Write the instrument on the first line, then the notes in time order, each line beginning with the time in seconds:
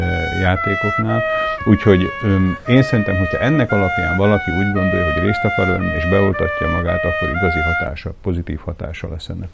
trumpet
0.00 F#5
0.54 E5
1.07 D#5
1.57 C#5
2.65 D#5
3.68 F5
4.22 F#5
4.74 D#5
5.26 F5
5.79 D#5
6.33 D5
6.86 D#5
7.33 F5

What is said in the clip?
játékoknál. Úgyhogy én szerintem, hogyha ennek alapján valaki úgy gondolja, hogy részt akar venni és beoltatja magát, akkor igazi hatása, pozitív hatása lesz ennek.